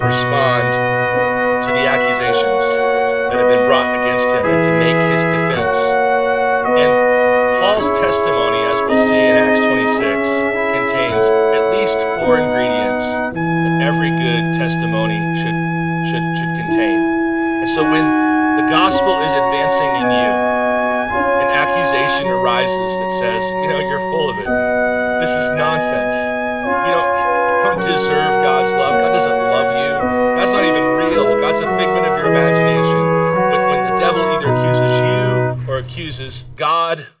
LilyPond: <<
  \new Staff \with { instrumentName = "trumpet" } { \time 4/4 \tempo 4 = 54 dis''4. e''8 fis''4 dis''4 | e''4 fis''4 dis''4 cis''4 | dis''4 e''4 fis''2 | gis''1~ |
gis''4 ais''4 gis''2 | ais''2 fis''4 gis''4~ | gis''4 fis''2 dis''4 | e''4 dis''8 cis''4. b'4 | }
  \new Staff \with { instrumentName = "horn" } { \time 4/4 b'2 cis''4 b'4~ | b'4 cis''4 b'4 gis'4~ | gis'2 cis''4 b'4~ | b'1~ |
b'4 cis''4 dis''4 cis''4~ | cis''2 dis''2 | cis''8 b'8 ais'4 cis''4 b'4~ | b'8 ais'8 b'4. ais'8 fis'4 | }
  \new Staff \with { instrumentName = "trombone" } { \time 4/4 fis'1 | gis'4 fis'2 e'4 | dis'4 cis'8 e'4. dis'4 | e'1 |
fis'2. f'4 | fis'1 | f'4 fis'2. | e'8 fis'8 gis'4 fis'8. e'16 dis'4 | }
  \new Staff \with { instrumentName = "tuba" } { \time 4/4 b,4 b4 ais4 b4 | e4 ais4 b4 cis'4 | c'4 cis'4 a4 b4 | e2. e'4 |
dis'4 cis'4 b4 cis'4 | fis2 b2 | cis'4 fis4 ais4 b8 dis'8 | gis8 fis8 e4 fis4 b,4 | }
>>